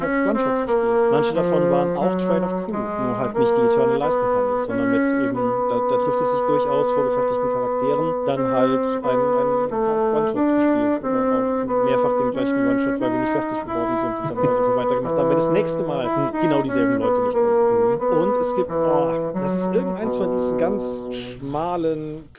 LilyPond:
\new Staff \with { instrumentName = "bassoon" } { \time 4/4 \tempo 4 = 90 cis'8 c'8 ais4 f4 fis4 | gis4 ais4 b4 cis'4 | b1~ | b8 c'4 b4 a4 d'8~ |
d'8 c'4 b4 cis'4 dis'8~ | dis'8 e'4 b4 e4. | e'8 dis'8 cis'8 b8 ais4 b4 | e4 fis4 b,2 | }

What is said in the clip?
halt One-Shots gespielt. Manche davon waren auch Trade of Cthulhu, nur halt nicht die Eternal Lies Kampagne, sondern mit eben, da, da trifft es sich durchaus vorgefertigten Charakteren Charakteren dann halt einen, einen halt One-Shot gespielt oder auch mehrfach den gleichen One-Shot, weil wir nicht fertig geworden sind und dann halt einfach weitergemacht haben, wenn das nächste Mal hm. genau dieselben Leute nicht konnten. Mhm. Und es gibt, oh, das ist irgendeins von diesen ganz schmalen